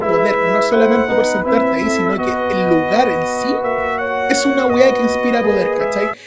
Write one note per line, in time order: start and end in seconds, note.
0.00 0.72 G#3
0.00 1.08 E4
0.00 0.72 B4
0.00 0.71 E5
0.71 1.08 A3
0.71 1.07 C5
0.71 1.43 F#5
1.07 1.45 B3
1.07 1.44 D#4
1.07 1.80 B4
1.44 2.17 C4
1.44 2.16 E4
1.44 2.18 E5
1.82 2.18 A4
2.16 3.62 B3
2.16 5.41 F#4
2.16 3.97 B4
2.16 3.62 D#5
3.62 4.70 A#3
3.62 3.98 E5
3.97 4.69 C#5
3.97 4.69 F#5
4.69 5.43 B3
4.69 6.14 B4
4.69 5.77 D#5
5.41 5.79 A#3
5.41 6.13 G#4
5.78 6.14 G#3
5.78 6.14 E5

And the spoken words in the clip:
poder, no solamente por sentarte ahí, sino que el lugar en sí es una weá que inspira poder, ¿cachai?